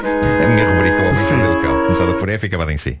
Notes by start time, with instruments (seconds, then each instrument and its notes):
0.00 bassoon G#3, clarinet D#4, oboe G#4, flute B4
1.14 bassoon C#3, clarinet E4, flute C#5
1.65 oboe A#4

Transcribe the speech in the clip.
a minha rubrica O Homem que. Mordeu o Cão. Começada por F e acabada em C.